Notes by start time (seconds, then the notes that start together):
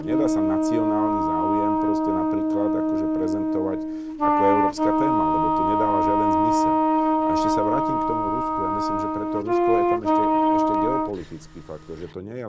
0.00 D#4
4.16 D4
4.73 D#4
9.43 F4
10.01 D#4